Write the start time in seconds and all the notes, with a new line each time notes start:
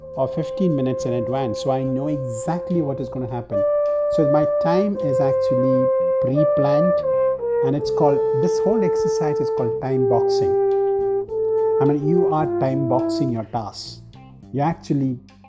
0.00 C5
3.50 D5
4.94 C5
6.34 D5
7.03 C5
7.38 A#4
7.78 A4
9.85 G4
11.28 A4
12.01 G4
12.36 F4
12.67 E4